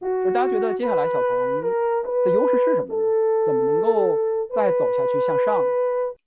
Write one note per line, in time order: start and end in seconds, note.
0.01 0.81 F#4
0.81 1.63 B4
1.63 2.04 A#4
2.04 2.87 B4
2.89 4.49 A4
4.49 6.14 B4